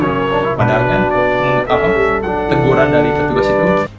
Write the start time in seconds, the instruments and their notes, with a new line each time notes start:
0.00 tuba F#3, trombone C#4, horn A#4, trumpet C#5
0.30 trombone D4
0.44 trombone E4
0.57 tuba B2, trombone D4, horn F#4, trumpet B4
1.10 tuba B3, trumpet D5
1.66 tuba A3, trombone C#4, horn A4, trumpet E5
1.94 tuba G3
2.22 tuba F#3, trombone D4, trumpet F#5
2.47 tuba E3
2.77 tuba D3
3.31 tuba G3, horn B4, trumpet D5